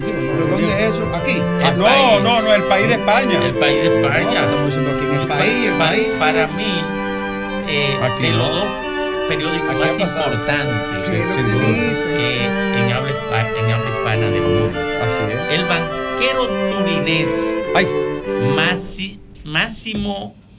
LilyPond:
<<
  \new Staff \with { instrumentName = "violin" } { \time 4/4 \tempo 4 = 102 c''2 d''2 | e''4 d''4 c''4 d''4 | e''4 g''4 fis''4 g''4~ | g''4 ais''4 a''2 |
g''4 fis''2 g''4 | fis''4 g''4 e''2 | d''4 f''4 g''4 e''4 | d''4 c''2 b'4 | }
  \new Staff \with { instrumentName = "violin" } { \time 4/4 g'4 c''2 b'4 | c''4 b'4 a'4 g'4~ | g'2 a'4 b'4~ | b'8. c''16 d''4 dis''4 d''4 |
ais'8 c''8 d''2 ais'8 c''8 | d''2. cis''4 | a'4 d''2~ d''8 c''8~ | c''8 b'4. a'4 g'4 | }
  \new Staff \with { instrumentName = "viola" } { \time 4/4 e'4 g'4 a'4 g'4~ | g'4. f'8 e'4 d'4 | c'4 d'4 c'4 d'4~ | d'4 g'2 fis'4 |
g'4 a'2 g'4 | a'4 ais'4 a'4. g'8 | f'4 a'4 g'2~ | g'8. f'16 e'4 fis'4 d'4 | }
  \new Staff \with { instrumentName = "cello" } { \time 4/4 c8 d8 e4 f4 g4 | c'4 g4 a4 b4 | c'4 b4 a4 g4~ | g2 c'4 d'8 dis'8~ |
dis'4 d'2 dis'4 | d'4 g4 a2 | d4 d'8 c'8 b4 c'4 | g4 a4 d4 g4 | }
>>